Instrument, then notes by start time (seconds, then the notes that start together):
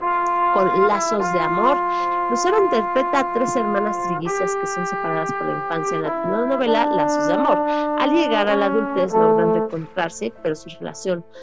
trombone
0.00 F4
0.91 E4
1.20 F4
4.25 G4
6.04 E4
6.64 D4
8.47 C#4
9.09 A3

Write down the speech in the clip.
con Lazos de Amor. Lucero interpreta a tres hermanas trillizas que son separadas por la infancia en la novela Lazos de Amor. Al llegar a la adultez logran reencontrarse, pero su relación